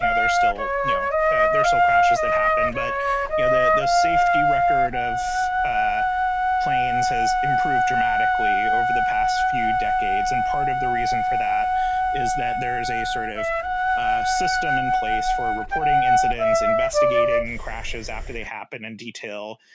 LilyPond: \new Staff \with { instrumentName = "flute" } { \time 4/4 \tempo 4 = 110 f''4 cis''4 dis''4 f''4 | dis''4 cis''4 dis''4 f''4~ | f''4 fis''2.~ | fis''1~ |
fis''1~ | fis''1~ | fis''8 e''8 fis''2.~ | fis''8. g''16 fis''4 e''4 d''4 | }